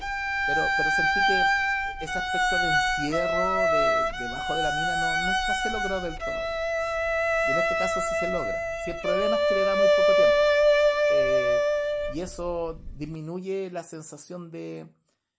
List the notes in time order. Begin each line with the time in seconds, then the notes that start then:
0.00 G5
2.06 F#5
3.11 E5
4.12 F#5
6.20 E5
9.03 D5